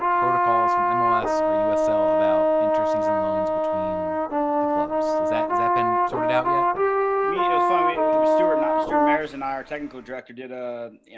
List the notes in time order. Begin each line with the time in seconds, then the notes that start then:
0.00 F4
1.24 D#4
4.30 D4
4.88 D#4
5.49 F4
6.15 D#4
6.44 F4
6.75 G4
7.36 F4
7.95 D#4
8.89 D4